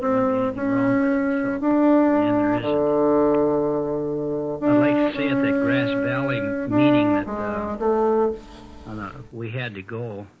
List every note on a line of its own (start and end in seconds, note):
0.00 0.53 C4
0.55 1.60 C#4
1.60 2.61 D4
2.61 4.58 D3
4.60 5.12 D4
5.12 6.69 C#4
6.69 7.22 D4
7.26 7.78 G#3
7.78 8.31 A3